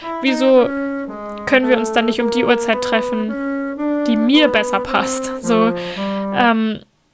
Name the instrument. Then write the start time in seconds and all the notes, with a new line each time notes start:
bassoon
0.01 E4
0.26 D#4
0.56 C#4
1.07 G#3
1.60 A3
2.17 A#3
2.70 B3
3.27 C#4
3.76 D4
4.33 B3
4.86 C4
5.43 F3
5.95 G3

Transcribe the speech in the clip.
Wieso können wir uns dann nicht um die Uhrzeit treffen, die mir besser passt? So, ähm,